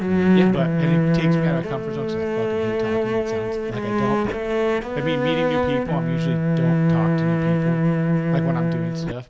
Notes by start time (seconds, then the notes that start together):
0.00 F#3
0.55 E3
1.62 A3
3.73 G#3
4.31 A3
4.82 B3
5.86 E3